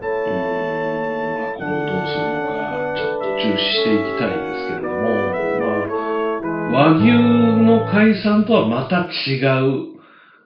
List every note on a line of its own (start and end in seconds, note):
0.00 1.61 A3
0.00 1.60 E4
0.00 1.58 C#5
0.00 1.59 A5
1.58 2.13 D3
1.58 3.74 D4
1.58 2.65 A4
1.58 3.19 F#5
2.13 2.40 D4
2.40 2.67 C#4
2.68 2.96 B3
2.68 3.74 B4
2.97 3.22 A3
3.19 3.71 G3
3.19 4.26 E5
3.71 4.25 A3
3.71 4.81 C#4
3.71 4.01 A4
4.01 4.28 G4
4.26 4.80 A#3
4.26 5.35 F#4
4.26 4.79 F#5
4.80 5.33 B3
4.80 5.89 B3
4.80 5.33 D5
5.33 5.88 G#3
5.33 6.68 E4
5.33 5.59 E5
5.60 5.86 D5
5.88 6.40 A3
5.88 6.42 A3
5.88 6.42 C#5
6.40 6.94 E3
6.40 6.97 G#3
6.40 6.96 B4
6.68 6.95 D4
6.96 8.04 A2
6.96 8.04 E3
6.96 8.03 C#4
6.96 8.06 A4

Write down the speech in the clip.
うーん、まあ今後どうするのか、ちょっと注視していきたいですけれども、まあ、和牛の解散とはまた違う、